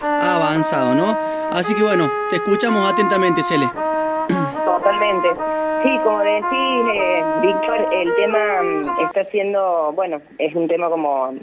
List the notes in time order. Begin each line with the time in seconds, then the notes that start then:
0.01 D4
0.55 D#4
1.63 G#4
2.67 F4
3.75 D#4
4.29 C#4
4.54 D#4
4.81 F4
5.38 D#4
6.41 F4
6.97 D#4
8.05 A#4
8.31 G#4
8.57 G4
8.86 F4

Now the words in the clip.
ha avanzado, ¿no? Así que bueno, te escuchamos atentamente, Cele. Totalmente. Sí, como decís, eh, Víctor, el tema mm, está siendo, bueno, es un tema como